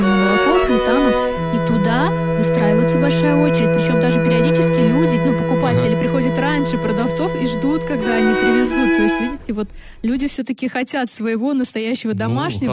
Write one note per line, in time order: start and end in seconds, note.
0.00 0.67 A#3
0.00 1.34 F#4
0.00 0.67 C#5
0.00 0.52 F#5
0.54 0.67 E5
0.67 1.34 B3
0.67 9.35 B4
0.67 1.32 D#5
1.32 8.02 E3
1.32 8.01 G#4
1.32 7.98 E5
8.01 8.68 D#4
8.01 8.68 F#4
8.01 8.68 F#5
8.69 9.35 E4
8.69 9.36 E4
8.69 9.37 G#5